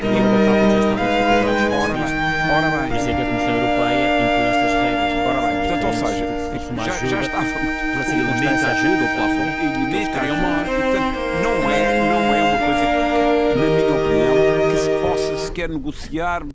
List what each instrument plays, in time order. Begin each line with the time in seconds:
0.00 cello G3, viola D#4, violin A#4 D#5
0.96 cello G#3, violin B4 F5
1.46 violin G5
1.69 violin G#5
1.93 cello D#3, violin A#4 G5
2.89 cello A#3, viola D4, violin F5
6.75 cello D#4, viola D#4, violin G5
10.18 cello D4
10.64 cello C4, violin C5
11.14 cello A#3
11.63 cello G#3, violin F5
12.59 cello A#3, viola D4, violin A#4
13.54 cello D#3, viola G4, violin D#5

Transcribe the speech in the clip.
problema da TAP é que já estava em dificuldades antes ora disto. Bem, Ora bem, Por isso é que a Comissão Europeia impõe estas regras, não é? Ora bem, portanto, ou seja, se fosse uma já, ajuda, já estávamos. Pela limita a ajuda, o plafond. E limita ajuda. E, portanto, não é, não é uma coisa que, que, na minha opinião, que se possa sequer negociar.